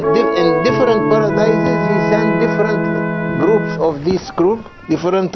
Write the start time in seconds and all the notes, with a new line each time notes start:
0.00 A3 C#4 E4 C#5
0.33 B3
0.64 C#3 A3
0.96 D3
1.27 E3 G#3 B4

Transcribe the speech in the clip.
in different paradises he sent different groups of this group different